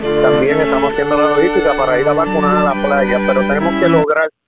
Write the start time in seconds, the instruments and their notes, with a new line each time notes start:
0.00 cello D3, viola A3, violin F4 D5
0.45 cello A3, viola C#4, violin A4 E5
0.91 viola D4, cello D4, violin F#5
1.78 cello D3
2.25 cello F#3, violin A5
2.69 cello G3, violin B4 G5
3.59 viola C#4, violin E4 E5
3.82 cello E3